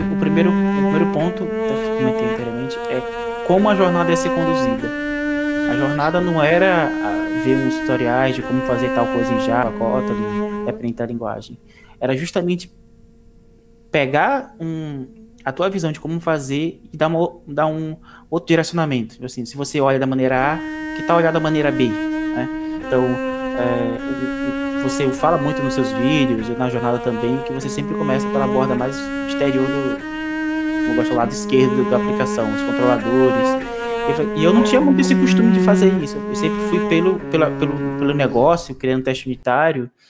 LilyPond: \new Staff \with { instrumentName = "cello" } { \time 4/4 \tempo 4 = 50 g4 a4 ais4 c'4 | d'4 dis'2 c'4 | gis4 ais2.~ | ais1~ |
ais4 dis'2 c'4 | cis'4 c'4 ais4 gis4 | cis'4 dis'4 gis4 cis'8 c'8 | ais8 gis8 fis4 gis4 cis4 | }